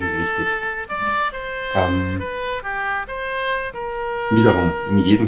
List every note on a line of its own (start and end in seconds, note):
0.00 0.87 A4
0.89 1.32 D5
1.32 2.19 C5
2.19 2.62 B4
2.62 3.06 G4
3.07 3.73 C5
3.73 5.26 A#4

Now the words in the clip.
ist wichtig. Mhm. Ähm, wiederum in jedem